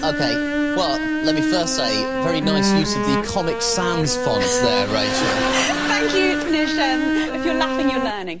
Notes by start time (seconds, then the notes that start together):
0.00 D4
0.82 D#4
1.61 C4
2.42 G3
2.83 G#3
3.24 A#3
4.05 B3
4.85 C4
5.65 D4
6.48 D#4
7.28 C4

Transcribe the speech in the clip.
Okay. Well, let me first say, very nice use of the Comic Sans font there, Rachel. Thank you, Nish. Um, if you're laughing, you're learning.